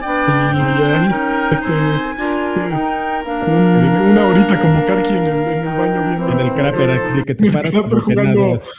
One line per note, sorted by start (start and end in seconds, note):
0.00 0.52 B3
0.00 0.55 D4
0.00 0.54 D5
0.00 1.61 G5
0.52 1.05 C4
0.52 0.79 D#4
0.52 1.10 C5
0.79 1.06 D4
1.07 1.61 C#4
1.07 2.16 D#4
1.07 1.61 A#4
1.61 2.16 C4
1.61 2.14 C5
1.61 2.68 G#5
2.16 2.70 D4
2.16 2.70 F4
2.16 6.71 A#4
2.69 3.23 D#4
2.69 3.23 G5
3.23 5.62 A#3
3.23 5.63 D4
3.23 5.65 F5
5.62 6.16 D#3
5.62 5.90 D#4
5.62 6.18 G5
5.91 6.15 D4
6.15 6.70 E3
6.15 6.69 C4
6.15 7.24 C5
6.71 7.24 F3
6.71 6.99 F4
6.71 7.24 A4
6.99 7.24 D#4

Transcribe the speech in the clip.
y, ahí, este, eh, un- una horita como Karki en el, en el baño viendo. En el este, crapper, así que te paras como venado,